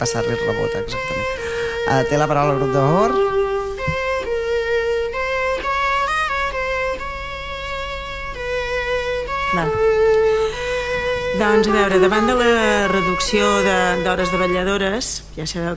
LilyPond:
\new Staff \with { instrumentName = "viola" } { \time 4/4 \tempo 4 = 131 ais'2 c''4 ais'4~ | ais'4~ ais'16 g'2~ g'8.~ | g'16 c''4 ais'2 c''8.~ | c''16 cis''4 dis''8 cis''8 c''4 cis''8.~ |
cis''2~ cis''16 b'4.~ b'16~ | b'16 cis''8. a'2 b'4~ | b'4 a'8 g'8 fis'8 gis'8 ais'8 b'8 | cis''4 b'2 cis''4 | }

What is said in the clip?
passar-li el rebot, exactament. Uh, té la paraula el grup de favor? Va. Doncs a veure, davant de la reducció d'hores de, de vetlladores, ja sabeu